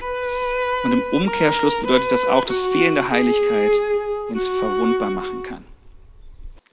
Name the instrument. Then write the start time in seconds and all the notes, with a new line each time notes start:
violin
0.00 B4
1.25 A#4
1.84 B4
2.49 F#4
3.09 G#4
4.33 F#4